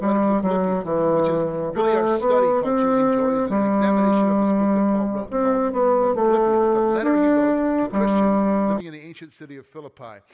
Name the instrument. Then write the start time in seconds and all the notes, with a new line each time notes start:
bassoon
0.00 G3
0.42 F#3
0.84 E3
1.74 A3
2.19 B3
2.63 C4
3.49 G3
5.30 C4
5.72 B3
6.14 A3
7.01 D4
7.92 G3